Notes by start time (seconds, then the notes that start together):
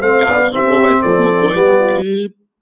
0.00 A3 C4 C5 F5
0.27 B3 D5
0.51 C4 G4 E5
1.01 F3 A4 D5
1.53 G3 B3 G4
1.79 F4